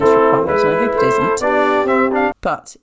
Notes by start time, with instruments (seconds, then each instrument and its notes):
0.00 tuba A3, trombone C4, horn E4, trumpet A4
0.44 tuba G#3, trombone E4, horn B4, trumpet B4
0.94 tuba A3, trumpet C5
1.18 horn A4
1.40 tuba B3, trombone D4, horn G4, trumpet D5
1.84 tuba C4, trombone C4, trumpet E5
2.12 trombone D4, trumpet F5